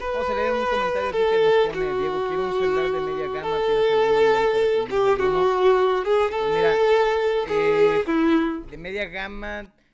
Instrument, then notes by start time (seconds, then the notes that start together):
violin
0.00 B4
1.12 A4
1.74 F#4
3.42 A4
4.90 G4
5.19 F#4
6.04 G#4
6.31 A4
7.48 G#4
8.06 E4